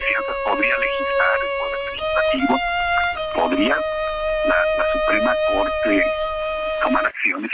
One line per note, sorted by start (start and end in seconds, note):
0.00 1.97 C#5
1.97 2.37 D#5
2.38 3.15 F5
3.15 7.10 D#5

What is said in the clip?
Fianzas, podría legislar el Poder Legislativo, podría la, la Suprema Corte tomar acciones